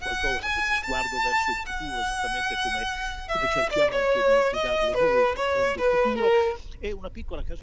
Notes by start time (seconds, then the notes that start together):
0.00 F#5
0.42 G#5
0.83 A5
1.65 F#5
3.28 E5
3.70 D5
3.91 C#5
4.53 D#5
4.94 B4
5.36 C#5
5.77 B4
6.15 A#4